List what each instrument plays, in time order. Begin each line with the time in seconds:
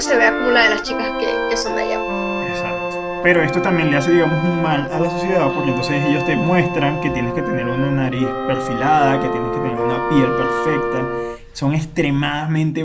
0.00 bassoon D4, saxophone F4, oboe A4 F5
0.83 bassoon C4, saxophone E4, oboe C5 G5
1.24 bassoon A#3
1.63 bassoon A3, saxophone F4, oboe A5
2.07 bassoon G3
2.45 bassoon F3
3.27 bassoon C4, oboe G5
4.09 saxophone E4
4.87 bassoon F3, saxophone F4, oboe A5
7.34 oboe C5
8.10 bassoon C4, saxophone G4, oboe D#5
8.94 bassoon A3, saxophone F4
9.75 bassoon A#3, oboe A#4 D5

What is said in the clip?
se vea como la de las chicas que, que son de allá. Exacto. Pero esto también le hace, digamos, un mal a la sociedad porque entonces ellos te muestran que tienes que tener una nariz perfilada, que tienes que tener una piel perfecta. Son extremadamente